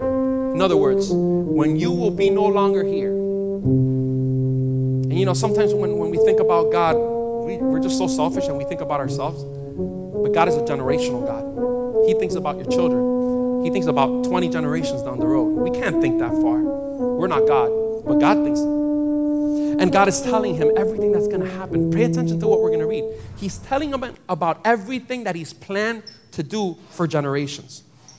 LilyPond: \new Staff \with { instrumentName = "tuba" } { \time 4/4 \tempo 4 = 83 c'4 g8 f8 dis8 f8 g4~ | g4 c2~ c8 gis8~ | gis8 a4 ais4 c'4 cis'8~ | cis'8 cis4 fis8 gis8 ais8 b8 cis'8 |
b8 a8 fis8 b2~ b8~ | b8 cis'8 dis'8 b8 e'8 dis'8 cis'8 b8 | a4 d'2~ d'8 cis'8 | b8 a8 gis8 fis8 e4 a4 | }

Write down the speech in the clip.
in other words, when you will be no longer here. And you know, sometimes when, when we think about God, we, we're just so selfish and we think about ourselves. But God is a generational God. He thinks about your children, He thinks about 20 generations down the road. We can't think that far. We're not God, but God thinks and God is telling him everything that's going to happen. Pay attention to what we're going to read. He's telling him about everything that he's planned to do for generations.